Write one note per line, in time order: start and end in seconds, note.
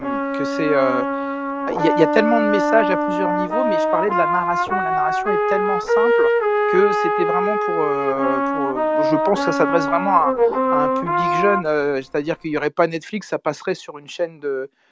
0.00 1.75 C#4
1.78 3.50 D4
3.50 4.08 D#4
4.09 4.67 F4
4.69 5.25 F#4
5.25 5.83 G#4
5.87 6.41 A#4
6.41 8.16 G#4
8.17 8.74 C#4
8.74 9.33 D#4
9.34 10.21 C#4
10.21 10.35 C4
10.35 10.50 A#3
10.53 11.05 C4
11.05 11.63 F4